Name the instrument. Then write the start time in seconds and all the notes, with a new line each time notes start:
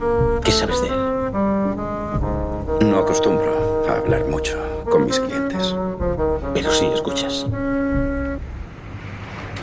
bassoon
0.00 A#3
0.43 A3
0.68 B3
0.87 C4
1.32 G3
1.75 G#3
2.20 G#2
2.65 D#3
4.84 A#3
5.09 C4
5.28 C#4
5.52 F#3
5.99 F3
6.16 D#3
6.40 C#3
6.62 D#3
7.04 C#3
7.51 C#4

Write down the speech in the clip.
¿Qué sabes de él? No acostumbro a hablar mucho con mis clientes. Pero sí escuchas.